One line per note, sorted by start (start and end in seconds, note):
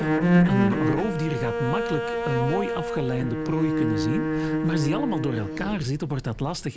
0.00 0.21 D#3
0.21 0.45 F3
0.47 0.72 G3
0.73 0.98 D#3
1.00 3.19 A#3
3.21 5.65 D#3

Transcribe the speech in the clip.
een roofdier gaat makkelijk een mooi afgeleide prooi kunnen zien, maar als die allemaal door elkaar zitten, wordt dat lastig.